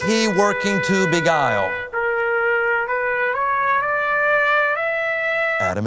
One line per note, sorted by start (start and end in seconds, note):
0.00 1.90 B4
1.92 2.87 A#4
2.87 3.34 B4
3.34 3.81 C#5
3.81 4.76 D5
4.76 5.71 E5